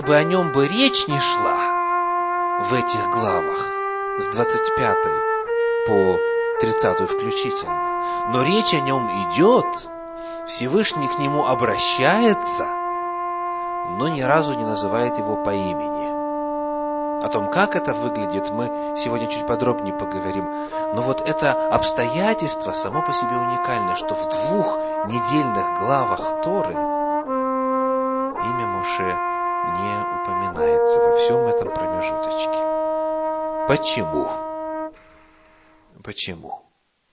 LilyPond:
\new Staff \with { instrumentName = "trombone" } { \time 4/4 \tempo 4 = 55 g'4 f'2 g'4 | a'4 ais'4 a'8 g'8 f'4~ | f'4 e'4 f'2~ | f'4 d'2.~ |
d'2. dis'4~ | dis'4 f'4 dis'4 f'4 | dis'8 d'8 c'4 f'2 | ais4 dis'2. | }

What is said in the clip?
бы о нем бы речь не шла в этих главах, с 25 по 30 включительно, но речь о нем идет, Всевышний к нему обращается, но ни разу не называет его по имени. О том, как это выглядит, мы сегодня чуть подробнее поговорим. Но вот это обстоятельство само по себе уникальное, что в двух недельных главах Торы имя Моше не упоминается во всем этом промежуточке. Почему? Почему?